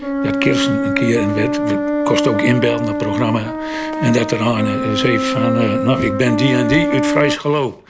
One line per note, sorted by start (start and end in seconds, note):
0.00 1.13 C#4
1.13 3.40 D4
3.44 4.54 D#4
4.54 6.24 C4
6.24 7.37 D4